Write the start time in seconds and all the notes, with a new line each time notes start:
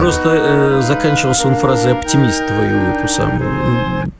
0.00 B3 D#4 F#4 D#5
0.36 A#3
0.69 G#3 B4 F5
1.37 A#3 D4 A#4
2.03 D#4 G5
2.71 D4
3.38 C4 C5 G#5